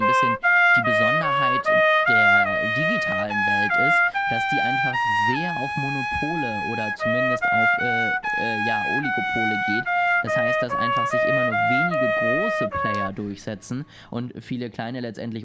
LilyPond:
\new Staff \with { instrumentName = "trumpet" } { \time 4/4 \tempo 4 = 146 c''4 f''4 dis''4 cis''4 | dis''4 f''4 dis''2 | gis''4 f''4 g''2 | ais''4 gis''2.~ |
gis''4 dis''4 f''4 fis''4 | gis''2 fis''2 | f''4 dis''4 cis''4 dis''4 | f''4 dis''2 cis''4 | }